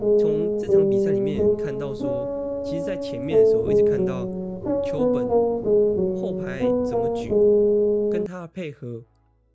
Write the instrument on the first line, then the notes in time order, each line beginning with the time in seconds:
tuba
0.00 G#3
0.67 G3
1.37 G#3
1.99 C#4
3.31 A3
3.66 G#3
3.96 F#3
4.65 C#4
4.98 B3
5.29 A#3
5.64 G#3
5.95 F#3
6.60 B3
6.92 A#3
7.29 G#3